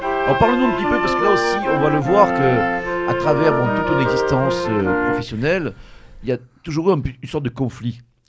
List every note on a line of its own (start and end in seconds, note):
0.00 0.41 E4
0.00 0.39 G4
0.00 0.81 C5
0.00 0.40 G5
0.39 1.60 F4
0.39 0.61 F4
0.39 1.21 A5
0.61 0.81 E4
0.82 1.02 D4
0.82 1.61 D5
1.02 1.18 C4
1.18 1.58 A#3
1.18 2.00 G5
1.61 2.03 C4
1.61 2.02 E4
1.61 1.79 C5
1.79 1.99 G4
2.00 3.24 F3
2.00 2.82 C4
2.00 3.22 A4
2.00 2.81 F5
2.82 3.62 F4
2.82 3.24 C5
3.22 3.41 A#3
3.22 4.62 A#4
3.22 3.64 D5
3.41 3.61 A3
3.62 3.82 G3
3.62 3.83 D#4
3.62 3.83 D#5
3.83 4.03 F3
3.83 4.02 F4
3.83 4.03 D5
4.02 4.41 D#3
4.02 4.42 G4
4.02 4.84 C5
4.41 4.82 F3
4.41 4.75 F4
4.62 4.83 A4
4.75 4.83 D#4
4.83 5.23 A#2
4.83 5.23 D4
4.83 5.23 F4
4.83 5.27 A#4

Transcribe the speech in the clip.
Alors parle-nous un petit peu, parce que là aussi, on va le voir que à travers bon, toute ton existence euh, professionnelle, il y a toujours eu un une sorte de conflit